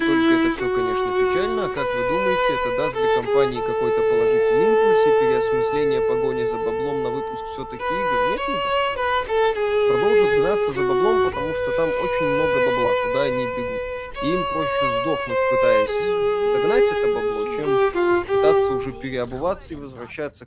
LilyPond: \new Staff \with { instrumentName = "violin" } { \time 4/4 \tempo 4 = 102 e'4 fis'2 b'4~ | b'4 a'8 gis'8 a'2~ | a'1~ | a'4~ a'16 b'4 cis''4 b'8 a'16~ |
a'16 gis'2 fis'4 b'8.~ | b'1 | cis''2 c''4 gis'4~ | gis'2 g'8 f'8 g'4 | }